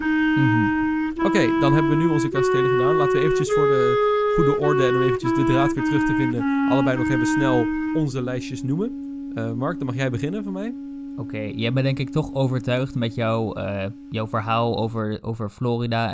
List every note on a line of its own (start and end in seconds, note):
0.00 1.13 D#4
1.16 2.31 E4
2.32 3.46 F#4
3.46 4.60 G#4
4.60 5.18 F#4
5.21 5.74 E4
5.74 6.32 D#4
6.36 6.92 C#4
6.92 8.07 D#4
8.07 14.99 C#4